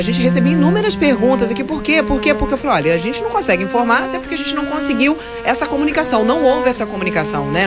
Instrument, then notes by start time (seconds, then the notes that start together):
cello
0.01 F3
0.82 G3
1.71 G#3
2.56 A#3
3.39 C4
4.25 C#4
5.06 A#3
5.93 B3
6.75 G#3